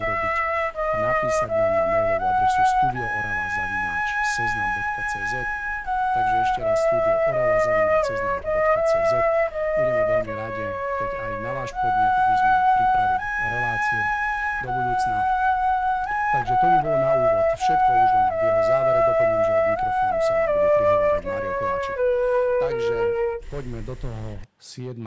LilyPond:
\new Staff \with { instrumentName = "flute" } { \time 4/4 \tempo 4 = 82 e''4 dis''4 e''4 fis''4 | gis''1 | fis''4 e''4 dis''4 cis''8 dis''8 | e''4 dis''4 cis''2 |
fis''2 gis''2 | fis''2 gis''8 fis''8 e''4 | fis''4 e''2 fis''8 e''8 | d''4 cis''4 b'4 ais'4 | }